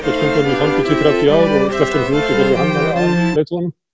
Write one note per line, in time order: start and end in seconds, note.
0.00 0.43 A3
0.00 0.42 D#4
0.00 0.43 C5
0.00 0.84 F5
0.43 0.84 B3
0.43 0.85 D4
0.43 1.06 G4
0.84 1.26 C4
0.84 1.06 E4
0.84 1.26 E5
1.06 1.27 F4
1.06 1.28 A4
1.27 1.70 G3
1.27 2.12 G4
1.27 1.68 B4
1.27 1.69 D5
1.68 1.90 C4
1.68 3.36 C5
1.68 2.12 E5
1.90 2.10 B3
2.10 2.31 A3
2.10 2.53 A4
2.10 2.54 F5
2.31 2.52 G3
2.54 2.74 F3
2.54 2.96 G4
2.54 2.95 G5
2.74 2.94 E3
2.94 3.36 F3
2.94 3.17 F4
2.94 3.36 A5
3.17 3.36 E4